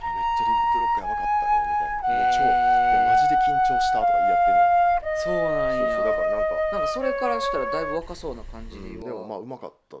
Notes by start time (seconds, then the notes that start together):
0.00 A#5
1.01 G#5
2.00 F#5
4.00 F5
5.01 D#5
7.00 C#5